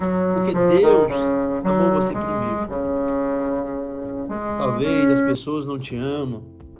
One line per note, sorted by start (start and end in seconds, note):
0.00 0.52 F#3
0.53 0.80 F3
0.81 1.07 D#3
1.07 1.61 C#3
1.63 2.13 F#3
2.13 2.66 G#3
2.68 4.28 C#3
4.28 4.82 G#3
4.82 5.35 C#4